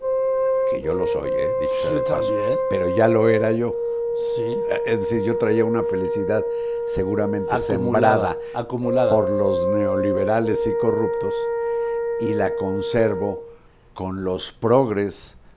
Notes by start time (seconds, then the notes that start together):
0.00 C5
0.82 A#4
1.22 C5
3.61 A#4
8.81 C5
10.41 A#4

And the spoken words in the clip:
Que yo lo soy, ¿eh? Dicho sea Yo de paso. también. Pero ya lo era yo. Sí. Eh, Es decir, yo traía una felicidad seguramente Acumulada, sembrada acumulada. por los neoliberales y corruptos y la conservo con los progres